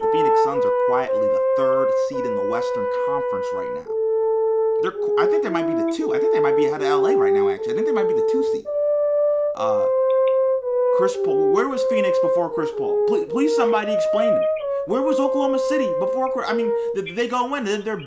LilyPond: \new Staff \with { instrumentName = "horn" } { \time 4/4 \tempo 4 = 113 a'4 b'4 c''2 | b'2.~ b'16 a'8.~ | a'4~ a'16 gis'4 e'4 a'8.~ | a'8. g'4. a'4.~ a'16~ |
a'16 d''4.~ d''16 c''2 | b'4 g'4 c''4. ais'8 | gis'4 ais'4 dis''4. cis''8 | c''2. ais'4 | }